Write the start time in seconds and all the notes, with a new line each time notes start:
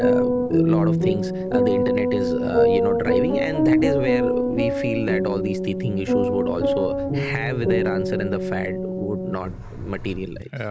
0.00 B3
0.49 E3
1.00 F#3
1.51 B3
2.53 A#3
3.05 B3
3.29 C#4
3.53 D#4
3.82 C#4
4.06 B3
4.56 C#4
5.06 F#3
6.07 B3
6.59 C#4
7.10 C#3
7.64 F#3